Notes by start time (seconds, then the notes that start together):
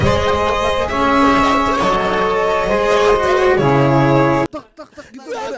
0.00 G#3 G#4 C5 D#5
0.88 C#4 C#5 E5
1.79 F#3 A4 D#5
2.67 G#3 G#4 C5
3.16 F#4
3.56 C#3 E4 G#4 C#5